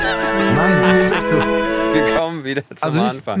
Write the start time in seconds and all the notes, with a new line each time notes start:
0.00 A3 E4 A4 C#5
0.32 G3
0.55 F#3 F#4 D5
1.10 G#3 E4 B4
1.65 A3 C#5
1.94 A4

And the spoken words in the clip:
Nein, es ist echt so. Wir kommen wieder zum Also nicht- Anfang.